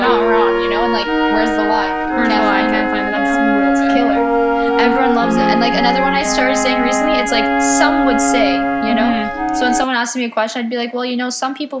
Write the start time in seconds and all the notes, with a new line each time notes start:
0.00 A#3 F4 A#4 C#5
1.03 D#4 F#5
2.08 C4 G#4
3.08 C#4 F5
4.14 A#3 A#4
4.67 F#5
5.17 F3 G#4 G#5
5.71 F#3
6.21 G#3 C4 D#5
7.23 C#3 C#4 F5
9.33 D#4 F#5